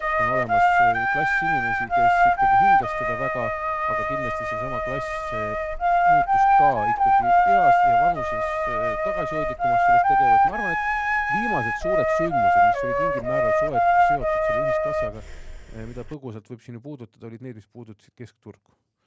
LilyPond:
\new Staff \with { instrumentName = "flute" } { \time 4/4 \tempo 4 = 127 dis''4 f''4 g''2 | f''4 g''4 dis''2~ | dis''1~ | dis''16 f''4 g''4 gis''8 g''8 f''8.~ |
f''4~ f''16 dis''2~ dis''8.~ | dis''16 f''4 g''4 gis''4.~ gis''16~ | gis''4 dis''4 f''4 cis''4 | dis''4 f''4 dis''2 | }